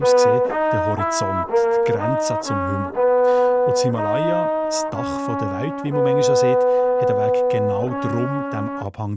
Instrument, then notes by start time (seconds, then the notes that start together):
trombone
0.00 B3
0.50 D#4
0.98 E4
1.49 A#3
1.98 D#4
2.44 C#4
2.95 B3
3.94 D#4
4.92 C#4
5.90 B3
7.87 C#4